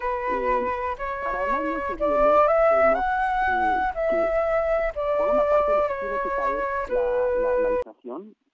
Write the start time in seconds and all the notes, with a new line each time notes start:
0.00 B4
0.98 C#5
1.99 D5
2.47 E5
2.94 F#5
3.94 E5
4.94 D5
5.88 C#5
6.89 B4